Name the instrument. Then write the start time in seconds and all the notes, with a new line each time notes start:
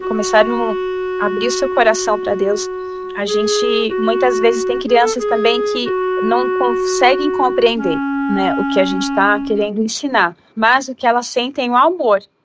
clarinet
0.00 F#4
3.25 G#4
3.87 F#4
4.85 G#4
4.99 A4
5.17 G#4
5.82 F#4
7.74 C#4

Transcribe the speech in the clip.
começaram a abrir seu coração para Deus. A gente muitas vezes tem crianças também que não conseguem compreender né, o que a gente está querendo ensinar, mas o que elas sentem é o amor.